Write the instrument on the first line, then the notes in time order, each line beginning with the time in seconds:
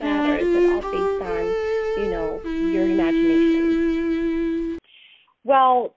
viola
0.01 D4
0.39 F4
0.82 G4
1.24 A4
2.44 E4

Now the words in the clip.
at, or is it all based on, you know, your imagination? Well,